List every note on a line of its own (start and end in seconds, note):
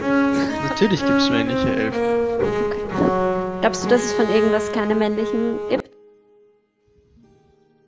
0.00 0.48 C#4
0.48 0.97 D#4
0.98 1.46 C#4
1.46 1.92 C4
1.92 2.40 A#3
2.42 2.91 G#3
2.91 3.86 F#3
3.86 5.80 G#3